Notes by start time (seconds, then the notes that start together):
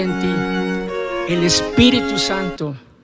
0.00 F#3 C#4 A#4 F#5
0.87 A#3 F#4 C#5
1.08 F4
1.28 C4 D#4 G#4 D#5
1.70 C#4 F5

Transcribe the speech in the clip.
en ti? El Espíritu Santo.